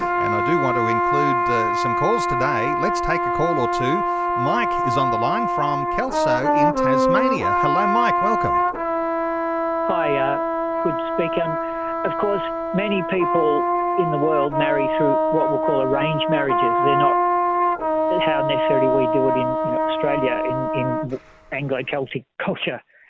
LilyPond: \new Staff \with { instrumentName = "trombone" } { \time 4/4 \tempo 4 = 91 f'1~ | f'1~ | f'4~ f'16 dis'8 d'8 c'4 f'8.~ | f'4~ f'16 e'2~ e'8.~ |
e'1 | f'2 dis'2~ | dis'4 f'2 dis'4~ | dis'1 | }